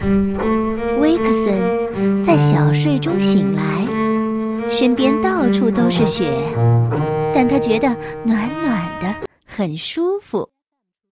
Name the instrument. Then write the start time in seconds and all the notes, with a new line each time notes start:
double bass
0.00 G3
0.41 A3
0.77 A#3
1.16 A3
1.55 A#3
1.93 G3
2.30 D3
3.09 G3
3.87 A3
4.59 A#3
4.99 A3
5.38 G3
5.78 F3
5.98 D#3
6.15 A#3
6.53 A#2
6.94 D#3
8.45 D#4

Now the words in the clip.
威克森在小睡中醒来，身边到处都是雪，但他觉得暖暖的，很舒服。